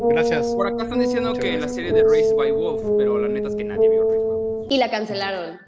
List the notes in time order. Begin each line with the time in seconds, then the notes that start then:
0.00 A#3
0.92 B3
1.89 A3
2.82 G#3
3.75 A3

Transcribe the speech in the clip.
Gracias. Por acá están diciendo Muchas que la serie de. Raised by Wolf, pero la neta es que nadie vio Raised by Wolf. Y la cancelaron.